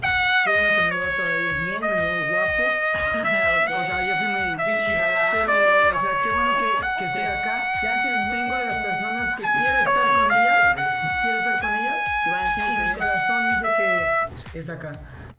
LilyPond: \new Staff \with { instrumentName = "trumpet" } { \time 4/4 \tempo 4 = 134 fis''4 dis''4 cis''2 | dis''2.~ dis''16 e''8.~ | e''16 fis''2 e''4.~ e''16~ | e''16 d''4 cis''2 fis''8.~ |
fis''1~ | fis''4 gis''4 cis''4 f''4 | fis''2 gis''2~ | gis''4 fis''4. e''4. | }